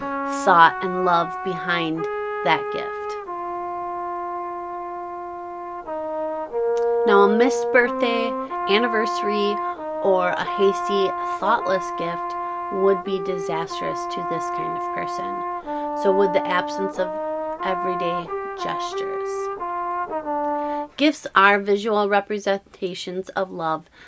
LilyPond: \new Staff \with { instrumentName = "trombone" } { \time 4/4 \tempo 4 = 92 cis'4 fis'2 gis'4~ | gis'4 f'2.~ | f'4 dis'4 ais2 | c'4 f'2 dis'4 |
f'4. dis'16 f'2~ f'16 | g'4 f'2. | d'2 dis'4 f'4 | g'8 f'8 g'4 f'8. dis'16 d'4 | }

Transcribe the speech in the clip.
thought and love behind that gift. Now, a missed birthday, anniversary, or a hasty, thoughtless gift would be disastrous to this kind of person. So would the absence of everyday gestures. Gifts are visual representations of love